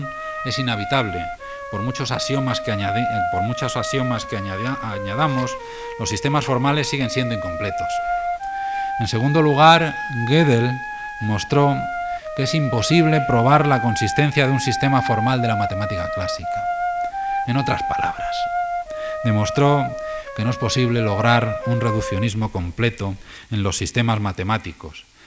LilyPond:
\new Staff \with { instrumentName = "flute" } { \time 4/4 \tempo 4 = 86 dis''4 f''4 cis''4 dis''4 | f''4 dis''4 cis''4 c''4 | ais'2 dis''4 f''4 | g''4 gis''2.~ |
gis''8 f''4 dis''4 f''4 g''8~ | g''8 gis''8 g''4 f''8 dis''4 f''8~ | f''8 g''8 gis''8 g''8 f''4 dis''4 | f''8 dis''8 cis''4 dis''4 c''4 | }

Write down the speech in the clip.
es inhabitable. Por muchos axiomas que, por muchos axiomas que añadamos, los sistemas formales siguen siendo incompletos. En segundo lugar, Gödel mostró que es imposible probar la consistencia de un sistema formal de la matemática clásica. En otras palabras, demostró que no es posible lograr un reduccionismo completo en los sistemas matemáticos,